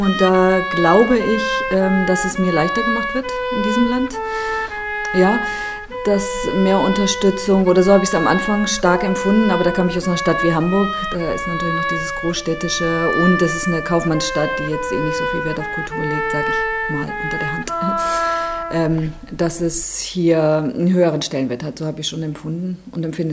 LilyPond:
\new Staff \with { instrumentName = "oboe" } { \time 4/4 \tempo 4 = 102 dis''8 cis''4. c''4 gis'4 | cis''4. b'4. a'4 | gis'2 b'2~ | b'4 cis''2 b'4~ |
b'4 cis''4 dis''4 cis''4~ | cis''4 d''2. | c''4 b'4. gis'8 a'4~ | a'4 gis'4 e'2 | }